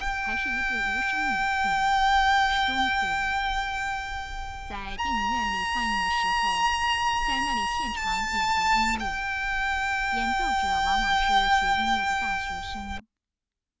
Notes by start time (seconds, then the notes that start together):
0.00 G5
4.97 A#5
7.96 A5
8.99 G5